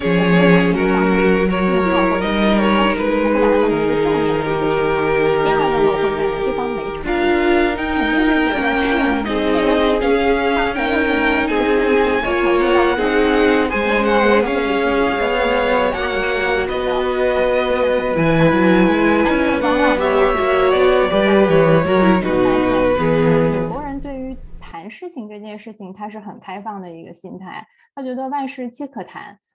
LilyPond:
<<
  \new Staff \with { instrumentName = "violin" } { \time 4/4 \tempo 4 = 81 cis''4 ais'4 cis''4 dis''8 cis''8 | b'4 ais'2.~ | ais'4. f''4 g''4.~ | g''8 dis''4 f''4 g''4 gis''8~ |
gis''4 fis''4. gis''8 fis''8 f''8~ | f''4. fis''4 dis''4.~ | dis''8 gis''2 fis''8 e''4 | d''4 cis''4 b'2 | }
  \new Staff \with { instrumentName = "violin" } { \time 4/4 gis'4 fis'4 ais'2~ | ais'8 gis'4. g'2~ | g'4. ais'2~ ais'8~ | ais'8 gis'2 ais'4 gis'8~ |
gis'8 cis''4 gis'4 c''4 cis''8~ | cis''2~ cis''8 b'4.~ | b'2. cis''4~ | cis''8 b'4 ais'8 fis'4 gis'4 | }
  \new Staff \with { instrumentName = "viola" } { \time 4/4 cis'2 fis'8 e'8 dis'4~ | dis'1~ | dis'4. f'4 dis'4 cis'8~ | cis'8 dis'4 cis'4 dis'4.~ |
dis'8 f'4 dis'4 gis'4.~ | gis'4. fis'2~ fis'8~ | fis'8 e'2 d'8 g'8 fis'8~ | fis'8 g'4 fis'16 e'16 dis'4 b4 | }
  \new Staff \with { instrumentName = "cello" } { \time 4/4 f4 fis2 g4 | gis4 dis2.~ | dis4. d'4 dis'4 ais8~ | ais8 c'4 cis'2 c'8~ |
c'8 ais4 c'4 gis4 cis'8~ | cis'8 b4 ais4 b4.~ | b8 e8 fis8 gis8 cis'8 b4 ais8 | b8 g8 e8 fis8 b,4 e4 | }
>>